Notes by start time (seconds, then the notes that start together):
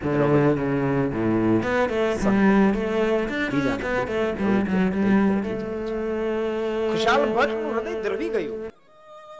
0.03 D3
0.57 C#3
1.12 A2
1.62 B3
1.89 A3
2.21 G3
2.73 A3
3.29 D4
3.51 C#4
3.82 B3
4.07 A3
4.38 G3
4.66 F#3
4.92 G3
5.43 A3